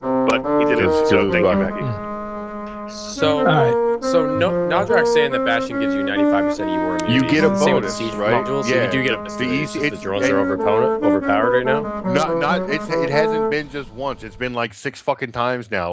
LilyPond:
\new Staff \with { instrumentName = "bassoon" } { \time 4/4 \tempo 4 = 142 c4 d4 dis4 f8 g8 | gis2.~ gis8 cis'8 | c'8 ais4 c'4 f4 ais8~ | ais8 c'4 cis'4 d'4 dis'8~ |
dis'4. g4 gis4.~ | gis1 | cis'4 a4 d'8 cis'8 b8 a8 | gis8 fis8 e8 fis8 gis8 e8 a4 | }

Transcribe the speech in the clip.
But he didn't. Because- so because thank you, lucky. Wacky. Mm. So All right. So no Nodrock's saying that Bastion gives you 95% E war immunity. You get a it the same with the bonus, siege right? Module? So Yeah, you do get a bonus. the it, easy- the drones and- are overpowered overpowered right now. Not not it's it hasn't been just once. It's been like six fucking times now.